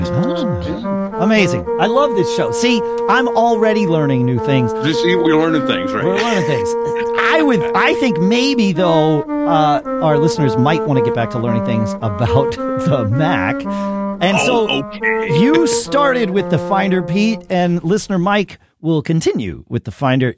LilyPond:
\new Staff \with { instrumentName = "bassoon" } { \time 4/4 \tempo 4 = 110 f4. g8 a8 f8 ais4~ | ais1 | a4 ais4 c'4 ais4~ | ais1 |
dis'4 d'4 c'8 ais8 a4 | ais8 gis8 g4 gis8 ais8 c'4 | cis'4 g4 gis4. a8 | ais4 e4 f2 | }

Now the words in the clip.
Yes. Ah, amazing. I love this show. See, I'm already learning new things. Just see, we're learning things, right? We're learning things. I would. I think maybe though, uh, our listeners might want to get back to learning things about the Mac. And oh, so okay. you started with the Finder, Pete, and listener Mike will continue with the Finder.